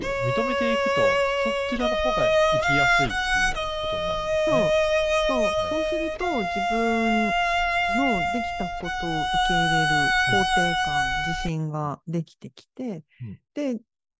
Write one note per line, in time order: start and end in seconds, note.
0.02 1.78 C#5
1.79 2.62 D#5
2.62 3.06 F5
3.09 3.53 F#5
3.54 6.18 D#5
6.19 8.83 F5
8.83 11.47 F#5